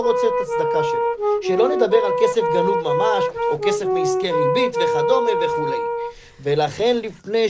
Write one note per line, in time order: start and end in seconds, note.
0.00 0.46 B4
0.46 1.16 A#4
1.16 1.40 G#4
1.40 1.87 F#4
1.88 2.36 B4
2.37 2.83 A#4
2.83 3.31 B4
3.33 3.57 A#4
3.57 3.78 G#4
3.78 4.26 F#4
4.27 4.72 B4
4.72 6.15 A#4